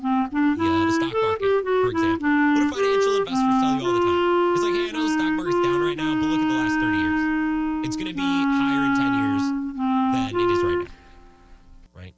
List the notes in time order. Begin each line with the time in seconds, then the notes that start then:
0.00 C4
0.31 D4
0.56 E4
1.11 A4
1.40 G4
1.63 F#4
1.90 E4
2.19 D4
2.74 G4
3.27 C4
3.81 F4
4.90 D#4
5.42 F4
5.95 D#4
8.14 C#4
9.74 C4
10.30 F4